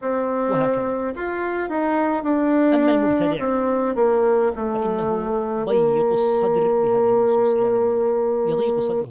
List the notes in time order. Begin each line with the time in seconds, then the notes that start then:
0.01 C4
1.15 F4
1.69 D#4
2.23 D4
3.39 C4
3.95 A#3
4.55 A3
5.67 A#3